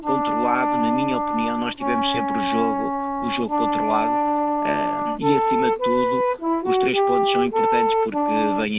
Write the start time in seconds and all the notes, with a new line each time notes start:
0.00 D4
1.75 C#4
3.46 D4
5.20 A4
5.78 B4
6.38 E4
6.62 F#4
6.90 G4
7.51 A4
8.08 D4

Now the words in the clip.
controlado, na minha opinião nós tivemos sempre o jogo, o jogo controlado. Uh, e acima de tudo os três pontos são importantes porque vêm